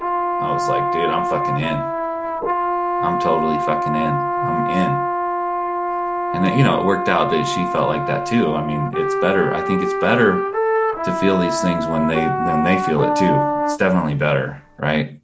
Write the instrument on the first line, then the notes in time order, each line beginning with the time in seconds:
trombone
0.00 F4
1.61 E4
2.44 F4
8.93 G4
10.53 A4
10.96 E4
12.14 F#4
12.98 D4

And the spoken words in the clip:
I was like, dude, I'm fucking in. I'm totally fucking in. I'm in. And then, you know, it worked out that she felt like that too. I mean, it's better. I think it's better to feel these things when they when they feel it too. It's definitely better, right?